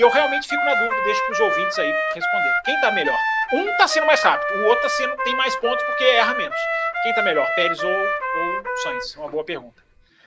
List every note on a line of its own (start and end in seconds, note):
0.00 0.43 G5
0.49 0.90 F5
0.90 1.30 C5
1.30 1.74 D5
1.74 2.17 D#5
2.20 2.63 F5
2.64 3.04 G5
3.04 3.47 A5
3.48 3.65 G5
3.65 3.87 F5
3.89 4.32 D#5
4.32 5.17 D5
5.17 5.61 C5
5.64 6.50 D5
6.50 6.93 E5
6.93 7.33 F5
7.33 7.77 E5
7.78 8.20 D5
8.20 8.64 C5
8.65 9.08 B4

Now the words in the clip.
eu realmente fico na dúvida, deixo para os ouvintes aí responderem. Quem está melhor? Um está sendo mais rápido, o outro tá sendo, tem mais pontos porque erra menos. Quem está melhor, Pérez ou, ou Sainz? É uma boa pergunta.